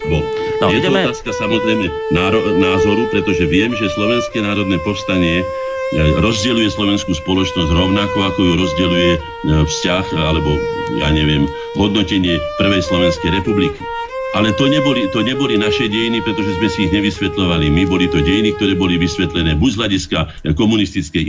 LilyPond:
\new Staff \with { instrumentName = "violin" } { \time 4/4 \tempo 4 = 98 a'2 b'4 a'4~ | a'2 d''4 c''4~ | c''1 | b'2 c''4 ais'4~ |
ais'1 | d''4 c''8 ais'8 gis'8 ais'8 c''4~ | c''4 gis'4 ais'2 | gis'1 | }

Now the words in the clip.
bolo. No, je ideme... to otázka samozrejme názoru, pretože viem, že Slovenské národné povstanie rozdeľuje slovenskú spoločnosť rovnako, ako ju rozdeľuje e, vzťah alebo, ja neviem, hodnotenie Prvej Slovenskej republiky. Ale to neboli, to neboli naše dejiny, pretože sme si ich nevysvetľovali. My boli to dejiny, ktoré boli vysvetlené buď z hľadiska komunistickej